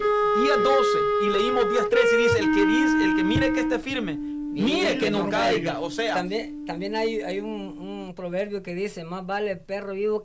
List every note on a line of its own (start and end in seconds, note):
0.00 1.91 G#4
1.91 2.38 A#4
2.38 3.80 D#4
3.80 8.08 D4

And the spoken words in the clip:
10, 12 y leímos 10, 13 y dice, el que dice, el que mire que esté firme, mire, que no caiga. O sea, También, también hay, hay un, un proverbio que dice, más vale perro vivo